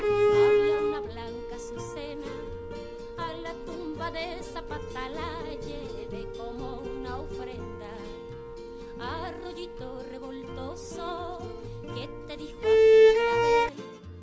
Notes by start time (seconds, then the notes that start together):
0.00 G#4
1.05 A#4
12.63 A4
13.15 A#4